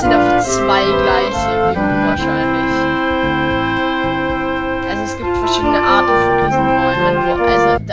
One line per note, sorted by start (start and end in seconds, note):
0.00 0.45 D4
0.00 0.43 F4
0.00 0.42 B4
0.00 0.44 F5
0.42 0.88 C4
0.42 1.30 G4
0.42 1.72 C5
0.42 1.31 E5
0.89 1.31 B3
1.30 1.73 A3
1.30 1.73 A4
1.30 1.73 F5
1.73 2.16 G3
1.73 2.17 D4
1.73 2.17 B4
1.73 5.19 G5
2.17 5.19 C4
2.17 5.19 E4
2.17 5.63 C5
5.20 5.41 F4
5.20 6.51 F4
5.20 6.06 A5
5.41 5.61 E4
5.61 5.82 D4
5.61 6.50 D5
5.86 6.05 C4
6.05 6.48 A#3
6.05 6.91 G5
6.49 6.93 C4
6.49 6.94 E4
6.49 7.35 C5
6.91 7.37 F3
6.91 7.78 F4
6.91 7.13 A5
7.14 7.36 G5
7.35 7.78 A#3
7.35 7.78 D5
7.35 7.78 F5